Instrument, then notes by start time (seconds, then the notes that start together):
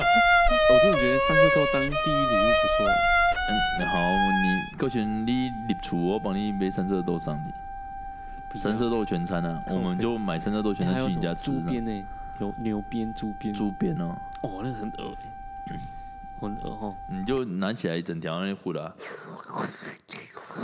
violin
0.00 F5
0.48 D#5
0.93 C#5
1.91 D#5
2.86 F5
3.35 F#5
3.79 G#5
4.74 G5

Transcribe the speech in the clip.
我真的觉得三色豆当地狱礼物不错哎。嗯，好，你过去你立储，我帮你买三色豆上你。三色豆全餐啊，我们就买三色豆全餐去你家吃。猪鞭呢？有牛鞭、猪鞭、猪鞭哦。哦，那个很恶很恶哈。你就拿起来一整条那糊的。